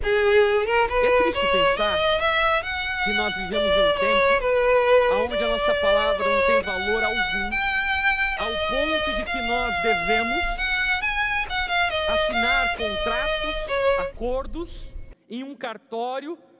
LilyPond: \new Staff \with { instrumentName = "violin" } { \time 4/4 \tempo 4 = 136 gis'4. ais'8 b'4 cis''4 | dis''4 e''4 fis''2 | d''4 cis''4 b'2 | d''2 cis''4 fis''4~ |
fis''4 g''2 dis''4~ | dis''4 f''2. | fis''4 gis''4 fis''8 f''8 dis''4 | f''4 dis''2 cis''4 | }